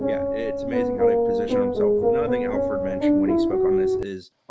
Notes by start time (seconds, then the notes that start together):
0.00 C#4
0.72 B3
0.98 A#3
1.50 B3
1.75 G#3
2.02 A#3
2.27 B3
2.52 C#4
3.00 D4
3.28 E4
3.50 F#4